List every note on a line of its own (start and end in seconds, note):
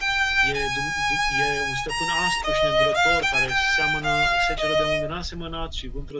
0.00 0.54 G5
0.54 1.88 G#5
1.88 2.42 A#5
2.43 2.95 D#5
2.95 3.21 F5
3.22 3.33 G5
3.33 3.47 G#5
3.48 4.02 G5
4.03 4.57 F5
4.57 5.11 D#5